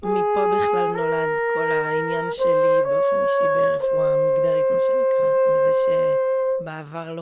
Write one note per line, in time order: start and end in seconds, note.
0.02 0.94 G#4
0.94 2.37 A#4
2.38 2.84 C5
2.84 3.79 C#5
3.80 6.66 C5